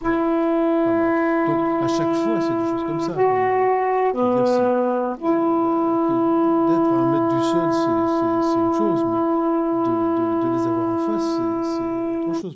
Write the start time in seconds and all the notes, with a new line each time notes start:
0.00 E4
3.13 F#4
4.13 B3
5.17 E4